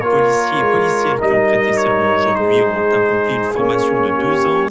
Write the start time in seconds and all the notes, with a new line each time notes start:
0.00 A#3 F4 A#4 C#5
0.59 G#3
1.18 G3 D#4 D#5
1.77 C#5
2.35 G#3 G#4 C5
3.54 A#3 C#4 C#5
4.14 G4